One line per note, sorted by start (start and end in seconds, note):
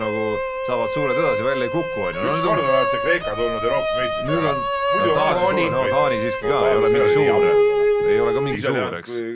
0.00 2.13 C5
2.13 3.20 C#5
3.20 4.27 D#5
4.27 5.34 C#5
5.35 6.41 C5
6.41 8.55 G#4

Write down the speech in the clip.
nagu saavad suured edasi, välja ei kuku, on ju. üks kord on see Kreeka tulnud Euroopa meistriks. nüüd on muidu no, Taani, no Taani siiski ka, ei ole mingi suur, ei ole ka mingi suur, eks.